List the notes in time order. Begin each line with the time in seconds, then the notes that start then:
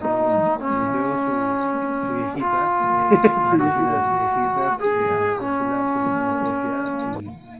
0.00 D#4
0.59 C#4
2.39 F4
3.58 F#4
4.79 G#4
5.39 C#4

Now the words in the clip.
Part One. Y luego su, su viejita, su viejita eh, agarró su laptop, hizo una copia y